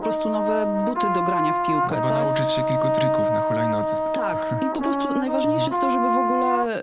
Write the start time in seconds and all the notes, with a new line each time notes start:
0.00 D#4
0.94 F4
1.91 D#4
4.79 C#4
5.26 D#4
5.70 F4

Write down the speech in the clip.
prostu nowe buty do grania w piłkę. Albo tak? nauczyć się kilku trików na hulajnodze. Tak. I po prostu najważniejsze jest to, żeby w ogóle